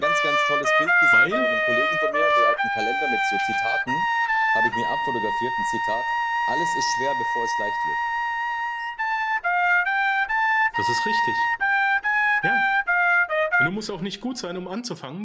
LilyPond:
\new Staff \with { instrumentName = "trumpet" } { \time 4/4 \tempo 4 = 140 d''4. dis''8 f''4 dis''4~ | dis''4 d''4 g''2~ | g''4 ais''4 a''4 ais''4~ | ais''1~ |
ais''1~ | ais''4 a''4 f''4 g''4 | a''4 ais''2 g''4 | gis''4 g''4 f''4 dis''8 f''8 | }